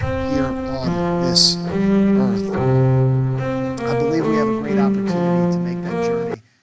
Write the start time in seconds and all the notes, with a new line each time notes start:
0.01 C4
0.84 F3
1.71 G3
2.56 C3
3.38 C4
3.78 A#3
4.23 A3
4.66 G3
5.07 F3
5.89 A#3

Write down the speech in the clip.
here on this earth. I believe we have a great opportunity to make that journey